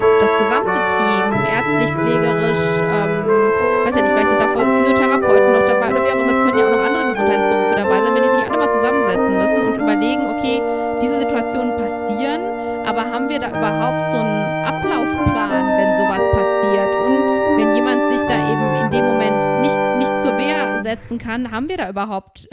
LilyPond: <<
  \new Staff \with { instrumentName = "trumpet" } { \time 4/4 \tempo 4 = 92 cis''4 d''4 e''4 b'4~ | b'4 c''4 d''4 e''4 | d''4 e''4 fis''4 g''4 | a''4 d''4 dis''4 f''4~ |
f''1~ | f''8. g''2. a''16~ | a''8. ais''2~ ais''16 a''4~ | a''4 g''2. | }
  \new Staff \with { instrumentName = "horn" } { \time 4/4 a'2. gis'4~ | gis'4 a'4 g'2~ | g'2 a'4 ais'4 | c''4 ais'4. a'8 ais'4~ |
ais'1~ | ais'2.~ ais'8. dis''16~ | dis''8. d''2.~ d''16~ | d''8 c''8 b'2. | }
  \new Staff \with { instrumentName = "trombone" } { \time 4/4 e'4 fis'4 e'2~ | e'2 d'4 c'4 | b4 c'2 d'4 | c'4 f'4 dis'4 d'4~ |
d'1~ | d'8. dis'2 g'8 f'8 dis'16~ | dis'8. g'2.~ g'16 | fis'4 d'2. | }
  \new Staff \with { instrumentName = "tuba" } { \time 4/4 a4 fis4 cis8 d8 e4~ | e4 a8 b8 c'8 b8 c'4 | g4 c'4 a4 g4 | a4 ais4 c'4 d'4 |
ais1~ | ais8. dis2 dis'8 d'8 c'16~ | c'8. ais4. c'8 d'4~ d'16 | d4 g2. | }
>>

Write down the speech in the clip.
das gesamte Team ärztlich, pflegerisch, ähm, weiß ja nicht, vielleicht sind da Physiotherapeuten noch dabei oder wie auch immer, es können ja auch noch andere Gesundheitsberufe dabei sein, wenn die sich alle mal zusammensetzen müssen und überlegen, okay, diese Situationen passieren, aber haben wir da überhaupt so einen Ablaufplan, wenn sowas passiert und wenn jemand sich da eben in dem Moment nicht, nicht zur Wehr setzen kann, haben wir da überhaupt